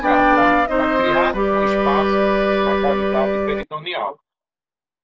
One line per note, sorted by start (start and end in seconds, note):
0.00 0.66 B3
0.00 0.66 D4
0.00 0.68 D5
0.00 0.36 G5
0.36 0.67 F5
0.67 1.33 C4
0.67 1.00 D#4
0.67 1.33 C5
0.67 1.33 D#5
1.01 1.34 F4
1.33 3.63 G3
1.33 3.63 G4
1.33 3.63 B4
1.33 3.63 D5